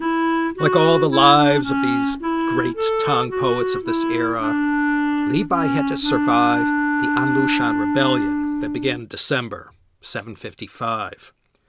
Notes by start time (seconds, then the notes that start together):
0.00 E4
0.55 F#4
1.09 E4
1.36 D4
1.62 C#4
2.19 E4
2.74 A4
3.28 F#4
3.82 E4
4.39 D4
5.47 C#4
6.00 D4